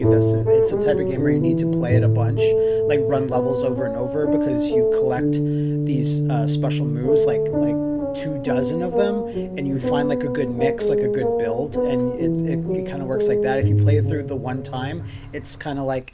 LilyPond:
\new Staff \with { instrumentName = "tuba" } { \time 4/4 \tempo 4 = 128 a,4 a8 gis8 fis8 d8 e4 | a,4 a2 b4 | cis'4 d'4 a4 d4~ | d2. a4 |
d'4 cis'4 b4 ais4 | fis4 b4. ais8 gis4 | ais4 b4 e4 fis4 | gis4 gis,4 cis2 | }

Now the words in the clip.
it does, it's the type of game where you need to play it a bunch, like run levels over and over because you collect these uh, special moves, like like two dozen of them, and you find like a good mix, like a good build, and it it, it kind of works like that. If you play it through the one time, it's kind of like